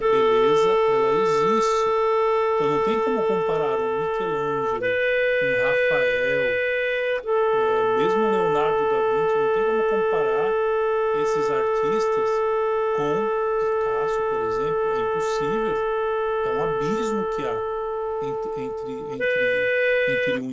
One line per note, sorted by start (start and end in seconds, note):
0.00 4.80 A4
4.80 7.20 B4
7.23 19.19 A4
19.19 20.39 B4